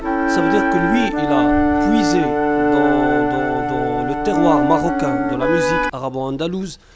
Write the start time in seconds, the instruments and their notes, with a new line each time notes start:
0.00 bassoon C#4, clarinet E4, oboe A4, flute G5
1.10 clarinet D4, bassoon D4, flute F#5
2.17 bassoon D3
4.30 bassoon D4
4.83 bassoon C#4
5.38 bassoon B3, oboe B4, flute G#5